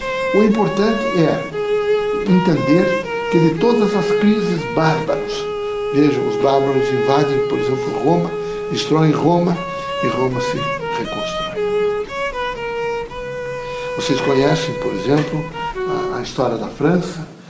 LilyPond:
\new Staff \with { instrumentName = "violin" } { \time 4/4 \tempo 4 = 118 c''4 cis''2 gis'4~ | gis'8 ais'8 c''4 ais'4 gis'4~ | gis'4 ais'4 gis'2~ | gis'1~ |
gis'2~ gis'8. cis''4~ cis''16~ | cis''16 b'8 cis''8 ais'8 dis''4 gis'4 cis''16~ | cis''16 b'8 ais'4 b'2~ b'16~ | b'2~ b'8 ais'8 fis'4 | }